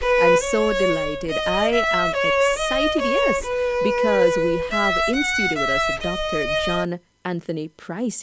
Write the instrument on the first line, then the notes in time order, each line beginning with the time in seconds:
violin
0.01 B4
0.40 C#5
1.28 D#5
1.71 E5
2.13 C#5
2.56 D#5
2.98 C#5
3.43 B4
4.70 E5
5.13 F#5
5.55 E5
6.00 D#5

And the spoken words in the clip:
I'm so delighted. I am excited, yes, because we have in studio with us Dr. Jon Anthony Pryce.